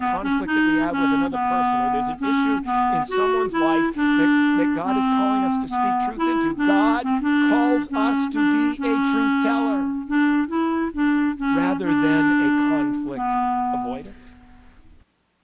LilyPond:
\new Staff \with { instrumentName = "clarinet" } { \time 4/4 \tempo 4 = 137 b8 cis'8 dis'4 cis'4 b4~ | b4 cis'4 b4 fis'4 | e'4 d'2 c'4~ | c'4 b4 e'4 d'4 |
c'8 d'4. cis'4 d'4 | cis'2. d'4 | e'4 d'4 cis'4 d'4~ | d'2 b2 | }